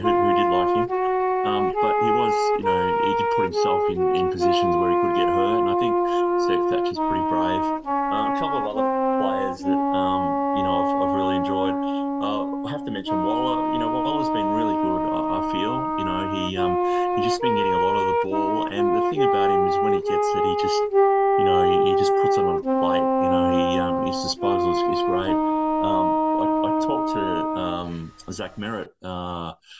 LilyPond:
\new Staff \with { instrumentName = "saxophone" } { \time 4/4 \tempo 4 = 69 f'4 fis'4 gis'4 ais'4 | gis'8 fis'8 f'2. | dis'4 cis'4 c'4 cis'4~ | cis'2. dis'4~ |
dis'2. f'4 | ais'4 dis'8 f'8 g'4 gis'4 | g'2 c'2 | f'4 dis'2. | }